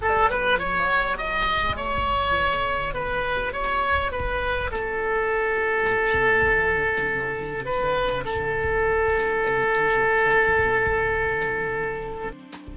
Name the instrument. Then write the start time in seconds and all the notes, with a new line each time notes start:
oboe
0.01 A4
0.29 B4
0.58 C#5
1.17 D#5
1.76 C#5
2.94 B4
3.52 C#5
4.11 B4
4.71 A4
7.65 B4
8.24 A4